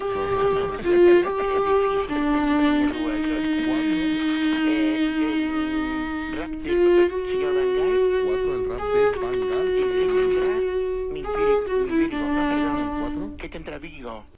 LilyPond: \new Staff \with { instrumentName = "viola" } { \time 4/4 \tempo 4 = 144 g'2 f'4 g'4~ | g'4 d'2 dis'4~ | dis'1~ | dis'1 |
f'4 fis'2.~ | fis'4 gis'4 fis'2~ | fis'2. gis'4 | fis'8 e'8 d'2. | }